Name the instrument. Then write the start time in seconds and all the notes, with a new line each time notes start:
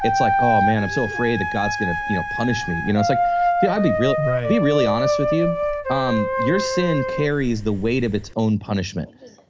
flute
0.00 G5
0.72 G#5
2.94 F5
3.66 D#5
4.42 D5
5.84 C5